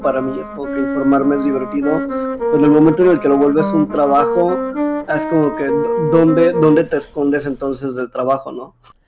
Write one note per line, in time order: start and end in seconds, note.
0.00 0.59 G#3
0.61 1.19 C#4
1.19 1.78 G#3
1.80 2.08 C#4
2.08 2.37 C4
2.38 2.98 A#3
3.00 3.55 G#3
3.55 3.85 G3
3.88 4.15 G#3
4.15 4.45 A#3
4.46 4.73 C4
4.73 5.03 D4
5.08 5.66 D#4
5.66 6.24 A#3
6.24 6.51 C4
6.51 6.81 A#3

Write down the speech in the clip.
para mí, es como que informarme es divertido, pero en el momento en el que lo vuelves un trabajo, es como que ¿dónde, dónde te escondes entonces del trabajo, no?